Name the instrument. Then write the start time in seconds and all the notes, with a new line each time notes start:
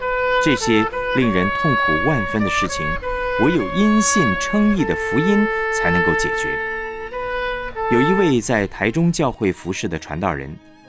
oboe
0.00 B4
0.60 A4
0.92 B4
1.20 C#5
2.39 D5
2.68 C#5
3.01 B4
3.58 C#5
4.78 A4
7.11 B4
7.75 A4